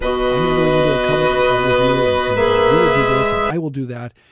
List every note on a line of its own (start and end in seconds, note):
0.00 1.18 B2
0.00 2.36 F#4
0.00 3.50 B4
0.00 2.36 D#5
1.18 2.35 B3
2.35 2.94 A#3
2.35 3.50 G#4
2.35 3.50 E5
2.95 3.50 G#3